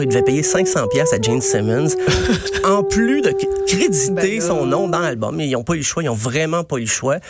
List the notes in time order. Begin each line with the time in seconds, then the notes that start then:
0.00 G4
0.37 F#4
0.80 B4
1.19 A4
1.39 G4
1.59 F#4
2.40 G4
4.38 F4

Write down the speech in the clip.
Ils devaient payer 500 pièces à Gene Simmons, en plus de créditer Ben son nom dans l'album. Mais ils n'ont pas eu le choix. Ils ont vraiment pas eu le choix.